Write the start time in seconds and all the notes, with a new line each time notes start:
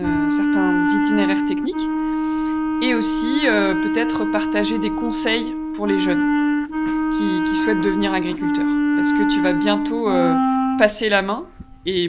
0.00 D4
1.69 D#4
5.83 D4
6.69 D#4
8.37 D4
10.03 C4